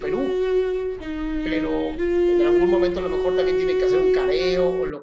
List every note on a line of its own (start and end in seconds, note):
0.00 0.99 F#4
0.99 1.98 D#4
1.98 2.95 F4
2.95 4.90 F#4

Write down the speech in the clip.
Perú, pero en algún momento a lo mejor también tienen que hacer un careo o lo